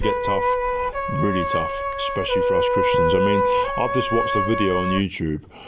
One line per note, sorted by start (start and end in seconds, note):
0.01 0.92 B4
0.92 2.28 C#5
2.28 3.64 B4
3.64 5.00 C#5